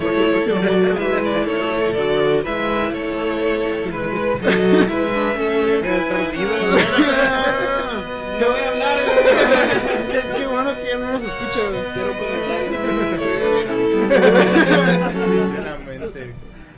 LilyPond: <<
  \new Staff \with { instrumentName = "violin" } { \time 4/4 \tempo 4 = 123 cis''4 d''4 e''8 d''8 cis''4 | d''4 e''4 cis''2 | b'4 dis''4 e''2 | gis''4 fis''4 e''4 dis''4~ |
dis''1~ | dis''2. fis''4 | dis''2 e''4 cis''8 b'8 | a'4 d''4 cis''8 b'8 a'4 | }
  \new Staff \with { instrumentName = "violin" } { \time 4/4 a'2 b'4 a'4~ | a'4 b'4 a'2 | b'4 a'4 b'4 a'4 | b'4 cis''2 b'4~ |
b'1~ | b'2. cis''4 | b'2. a'4 | e'4 fis'4 gis'4 fis'4 | }
  \new Staff \with { instrumentName = "viola" } { \time 4/4 e'4 fis'4 e'2 | fis'4 e'2.~ | e'4 fis'4 e'8 d'8 cis'4 | e'8 dis'8 cis'4 fis'2~ |
fis'1~ | fis'1~ | fis'2 e'4. d'8 | cis'8 b8 a4 gis4 cis'4 | }
  \new Staff \with { instrumentName = "cello" } { \time 4/4 a4 fis4 gis4 a4 | d4 gis4 a2 | gis4 fis4 gis4 a4 | e'4 ais8 fis8 gis8 ais8 b4~ |
b1~ | b2. ais4 | b4 a4 gis4 a4~ | a8 g8 fis4 f4 fis4 | }
>>